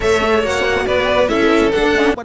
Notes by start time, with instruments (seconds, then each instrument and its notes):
0.00 cello A3, viola A4, violin C#5 E5
0.42 cello A#3, viola F#4, violin F#5
0.86 cello B3, violin B4 D5
1.28 cello C#4, viola E4, violin A4 E5
1.72 viola D4, cello D4, violin F#5
1.95 viola C#4